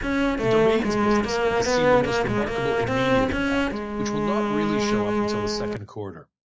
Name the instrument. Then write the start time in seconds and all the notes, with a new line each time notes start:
cello
0.02 C#4
0.38 A3
0.84 G#3
1.24 A#3
1.65 B3
2.04 A#3
2.27 G#3
2.47 A#3
2.87 C4
3.32 C#4
3.71 G#3